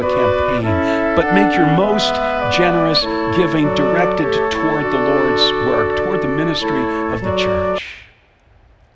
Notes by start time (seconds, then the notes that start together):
0.00 B3 F#4 B4 D5
0.61 C#4 E4 A4 E5
1.20 D4 F#5
1.50 C#4
1.79 G#3 B3 B4 E5
2.40 D5
3.00 A3 E4 A4 C#5
3.59 F#3 F#4 D5
4.19 A3 G4 C#5
4.50 E4
4.78 D3 F#4 D5
6.57 A3 E4 C#5
7.20 F#3 F#4 D5